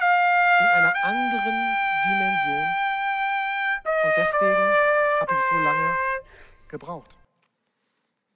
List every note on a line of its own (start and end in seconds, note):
0.00 0.94 F5
0.94 3.82 G5
3.85 4.32 D#5
4.32 5.27 D5
5.27 6.23 C5